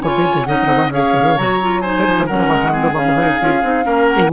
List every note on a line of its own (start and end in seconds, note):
0.00 0.45 C#3
0.00 0.46 F4
0.00 0.47 C#5
0.00 0.44 G#5
0.44 0.65 C#4
0.44 0.90 D#4
0.44 0.93 D#5
0.44 0.89 F#5
0.65 0.88 C4
0.89 1.34 C#4
0.89 1.35 G#4
0.89 1.81 C#5
0.89 1.37 F5
1.37 2.05 F#3
1.37 1.60 F#4
1.37 1.81 A#5
1.61 1.83 F4
1.81 2.28 D#4
1.81 2.26 C5
1.81 2.26 G#5
2.06 2.28 F3
2.26 2.49 F#3
2.26 2.70 C#4
2.26 2.71 A#4
2.26 2.94 F#5
2.49 2.93 G#3
2.70 2.93 C4
2.70 3.85 G#4
2.93 3.38 C#3
2.93 3.17 C#4
2.93 4.08 F5
3.17 3.39 D#4
3.40 3.62 C#4
3.40 3.62 F4
3.62 3.85 C4
3.62 3.83 D#4
3.83 4.29 A#3
3.83 4.28 C#4
3.83 4.29 A#4
4.08 4.29 F#5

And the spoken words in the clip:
por ventas, yo trabajo por hora. Pero están trabajando, vamos a decir, en